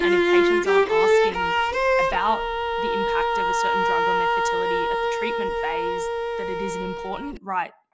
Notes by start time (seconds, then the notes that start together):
0.00 F4
0.64 G4
0.88 A4
1.33 A#4
1.72 C5
2.13 A#4